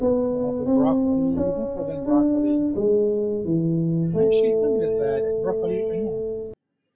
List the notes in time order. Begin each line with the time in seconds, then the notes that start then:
0.00 B3
0.66 C4
1.36 C#4
2.05 D4
2.76 G#3
3.44 E3
4.13 A3